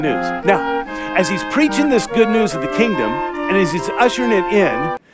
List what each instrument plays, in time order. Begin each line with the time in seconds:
0.00 bassoon F3, clarinet C4, oboe G#4, flute F5
0.41 bassoon A#3, clarinet C#4, oboe A#4, flute G5
0.84 bassoon G#3, clarinet D#4, oboe C5, flute G#5
1.66 bassoon G3, oboe A#4, flute G5
1.89 bassoon G#3, oboe C5
2.05 bassoon A#3, clarinet A#4, oboe C#5, flute F5
2.31 clarinet G#4
2.48 bassoon C4, clarinet G4, oboe C5, flute E5
2.69 bassoon D4
2.91 bassoon D#4, clarinet F4, flute A5
3.32 bassoon D4, oboe D5, flute A#5
3.74 bassoon E4, clarinet G4, oboe C5
4.13 clarinet F4, bassoon F4, flute A5
4.56 bassoon B3, oboe D5, flute G5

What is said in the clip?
news. Now, as he's preaching this good news of the kingdom, and as he's ushering it in,